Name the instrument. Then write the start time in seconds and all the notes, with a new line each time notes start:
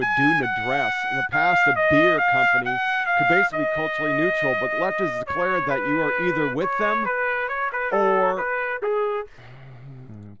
trumpet
0.00 G#5
0.42 F#5
1.31 F5
1.75 D#5
2.18 F5
2.65 F#5
3.06 F5
3.52 D#5
5.26 C#5
5.69 B4
6.61 C#5
7.05 B4
7.48 C#5
7.72 B4
7.91 A4
8.37 B4
8.82 G#4